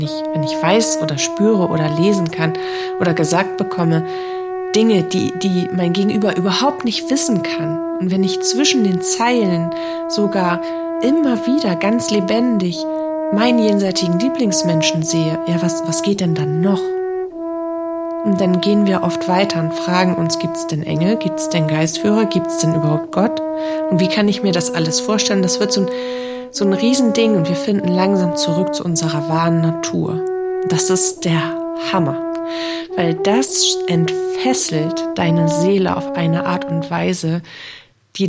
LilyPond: \new Staff \with { instrumentName = "horn" } { \time 4/4 \tempo 4 = 52 dis'4 e'4 fis'2~ | fis'2 e'4 fis'4 | e'2. dis'4 | e'8 dis'8 e'4 fis'4 e'4~ |
e'2 dis'4 e'4 | dis'4 b2 cis'4 | d'4 e'4 fis'4 e'4~ | e'8 fis'16 g'16 fis'4 e'8 d'8 cis'4 | }